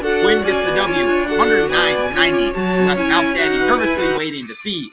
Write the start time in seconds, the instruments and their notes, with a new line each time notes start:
0.00 cello D4, viola F#4, violin A4 F#5
0.41 cello C#4, violin D5 G#5
0.65 cello B3
0.85 cello C#4, viola F4, violin C#5
1.06 cello D4
1.27 viola F#4, violin A4 F#5
1.68 cello B3, violin D5 G#5
2.12 cello C#4, viola F4, violin C#5
2.53 cello F#3, viola F#4, violin A5
2.95 cello C#4, viola E4, violin G#5
3.35 cello D#4, viola F#4, violin F#5
3.59 violin B4
3.76 cello E4, viola E4, violin G#5
3.98 cello D#4, viola F#4, violin F#5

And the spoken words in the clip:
Quinn gets the W, 109 to 90, and left Mouth Daddy nervously waiting to see